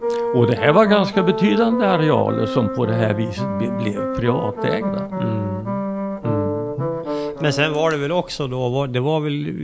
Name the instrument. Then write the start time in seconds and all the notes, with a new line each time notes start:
bassoon
0.00 A#3
0.54 A3
0.83 G3
1.11 A3
1.67 B3
2.25 C4
2.81 F3
3.35 G3
3.94 C4
4.22 B3
4.55 A3
4.79 G3
5.10 F#3
5.63 G3
6.21 D3
6.77 E3
7.03 D3
7.33 C#3